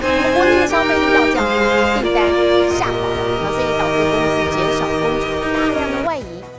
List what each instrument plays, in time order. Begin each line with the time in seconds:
0.00 cello C4, viola D#4, violin C5 G#5
0.35 cello D4, viola F4
0.69 cello D#4, viola G4, violin A#4 G5
1.34 cello G#3, viola G#4, violin C5 F5
2.01 cello A#3, viola F4, violin A#4 D5
2.70 cello A#2, violin D#5
2.82 viola G4
3.39 cello D#3
5.41 cello D#4
5.72 cello C#4